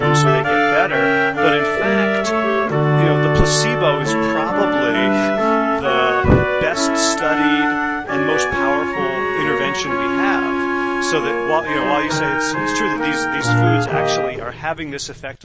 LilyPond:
<<
  \new Staff \with { instrumentName = "clarinet" } { \time 4/4 \tempo 4 = 134 d''8 e''8 f''4 g''4 f''8 e''8~ | e''2 d''2~ | d''4 cis''4 d''4 e''4~ | e''4 fis''4 d''4 e''4 |
fis''2 gis''2 | ais''2 gis''2~ | gis''2. g''4 | gis''4 g''4 f''4 dis''4 | }
  \new Staff \with { instrumentName = "trumpet" } { \time 4/4 a'4 d''4 e''4 d''4~ | d''4 cis''4 a'2~ | a'2. b'4 | a'4 cis''4 b'4 a'4~ |
a'2 d''4 cis''4~ | cis''1~ | cis''2 c''4 ais'4 | c''4 ais'4. gis'8 g'4 | }
  \new Staff \with { instrumentName = "clarinet" } { \time 4/4 f'8 g'8 a'4 ais'4 a'4 | ais'4 a'8 g'8 fis'2~ | fis'4 e'4 d'2 | cis'4 fis'2 e'4 |
d'2 fis'4 f'4 | fis'2 f'2~ | f'2 dis'2~ | dis'2 d'4 ais4 | }
  \new Staff \with { instrumentName = "double bass" } { \time 4/4 d4 d'4 cis'4 d'4 | g4 a4 d2~ | d4 a4 fis4 g4 | a4 ais4 b4 cis'4 |
d'2 cis'8 b8 cis'4 | fis8 gis8 ais8 fis8 cis'2~ | cis'4 ais4 dis'4 dis4 | gis4 ais4 ais,4 dis4 | }
>>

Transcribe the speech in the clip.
them so they get better. But in fact, mm-hmm. the, you know, the placebo is probably the best studied and most powerful intervention we have. So that while, you know, while you mm-hmm. say it's, it's true that these, these foods actually are having this effect